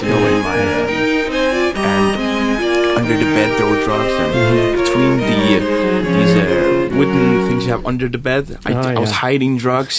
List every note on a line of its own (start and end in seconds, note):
0.00 0.43 C4
0.00 0.44 D#4
0.00 0.45 G#4
0.00 0.87 G#5
0.44 0.87 A#3
0.44 0.87 D4
0.44 1.30 A#4
0.87 1.51 D#4
0.87 1.26 D#4
0.87 1.30 G5
1.26 1.69 C4
1.26 1.52 C5
1.26 1.75 G#5
1.51 1.73 F4
1.51 1.73 D5
1.74 2.17 G3
1.74 2.15 G4
1.74 2.60 D#5
1.74 2.18 A#5
2.15 2.60 G#3
2.15 2.57 C4
2.15 3.02 G#5
2.57 3.03 A#3
2.57 3.00 F4
2.57 3.04 D5
3.02 3.46 D#3
3.02 3.46 D#4
3.02 3.87 A#4
3.02 3.88 G5
3.47 3.89 D#4
3.47 4.33 G4
3.87 4.29 C4
3.87 4.74 C5
3.87 4.32 D#5
4.29 4.73 A3
4.29 5.19 F4
4.29 4.54 F5
4.54 4.76 D#5
4.75 4.95 A#3
4.75 5.62 A#4
4.75 5.18 C#5
4.95 5.17 G#3
5.18 5.62 G3
5.18 6.05 D#4
5.18 5.38 D#5
5.38 5.59 C#5
5.59 5.83 G#3
5.59 6.89 G#4
5.59 6.02 C5
5.83 6.03 F#3
6.03 6.46 F3
6.03 6.26 C#4
6.03 6.46 C#5
6.26 6.48 D#4
6.46 6.89 C#3
6.46 6.90 F4
6.46 6.89 C5
6.89 7.78 F#3
6.89 7.76 C#4
6.89 7.75 F#4
6.89 7.79 A#4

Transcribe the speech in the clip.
you know, Yeah, in my yeah. um, and under the bed there were drugs, and Mm-hmm. between the uh, these uh, wooden things you have under the bed, I, Oh, I was hiding drugs,